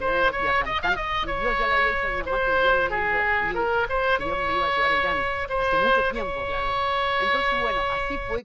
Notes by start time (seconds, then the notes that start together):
0.00 C5
0.32 C#5
0.65 D#5
0.82 F5
0.95 D#5
1.26 C#5
2.25 C5
2.90 G#4
3.54 A#4
3.89 C5
4.19 C#5
5.49 C5
6.14 C#5